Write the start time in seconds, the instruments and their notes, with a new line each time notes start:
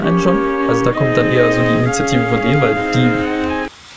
0.00 cello A#3, viola C#4, clarinet G4, trumpet C#5
0.90 cello C4, viola D#4, clarinet G#4, trumpet D#5
1.84 cello C#4, viola C#4, trumpet F5
2.75 cello C4, viola D#4
3.23 trumpet F#5
3.48 trumpet G#5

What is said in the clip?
einen schon. Also da kommt dann eher so die Initiative von denen, weil die